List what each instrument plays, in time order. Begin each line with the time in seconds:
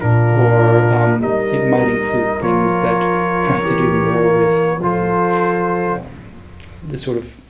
0.00 tuba A#2, trombone D4, horn F4, trumpet A#4
1.19 tuba G3, trombone D#4, horn A#4, trumpet D#5
2.41 tuba F3, trombone F4, trumpet C#5
3.61 tuba E3, trombone G4
4.20 trombone A#3
4.77 tuba F3, trombone F4, horn A4, trumpet C5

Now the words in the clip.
Or um, it might include things that have to do more with um, the sort of